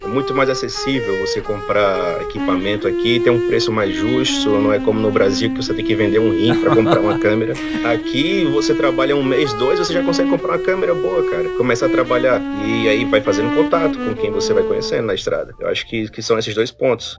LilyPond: \new Staff \with { instrumentName = "viola" } { \time 4/4 \tempo 4 = 127 g'4. gis'8 ais'4 gis'4~ | gis'4 cis'8 dis'8 f'2 | dis'4 cis'4 c'2 | e'1 |
dis'4 e'2~ e'8 fis'8 | gis'4 cis'4 fis'2~ | fis'4 e'8 dis'8 cis'2 | d'4 cis'8 b8 a2 | }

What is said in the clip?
É muito mais acessível você comprar equipamento aqui, tem um preço mais justo, não é como no Brasil que você tem que vender um rim para comprar uma câmera. Aqui você trabalha um mês, dois, você já consegue comprar uma câmera boa, cara. Começa a trabalhar e aí vai fazendo contato com quem você vai conhecendo na estrada. Eu acho que, que são esses dois pontos.